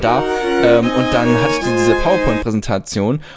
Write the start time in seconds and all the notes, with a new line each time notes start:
0.00 D#4 F#4 A#4 F#5
0.41 C#4 F4
0.80 C4 D#4 D#5 G#5
1.22 A#3 C#5
1.60 G#3 F4 C5
2.05 D#4